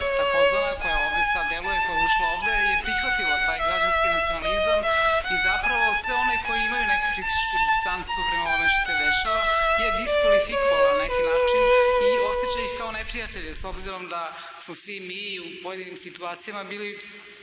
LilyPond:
\new Staff \with { instrumentName = "violin" } { \time 4/4 \tempo 4 = 149 cis''2 gis''2 | a''2 gis''4 fis''4~ | fis''4 e''2 dis''4 | e''4 fis''4 gis''4 a''4 |
gis''2 a''2 | ais''4 g''4 fis''4 e''4~ | e''4 d''4 cis''4. b'8~ | b'1 | }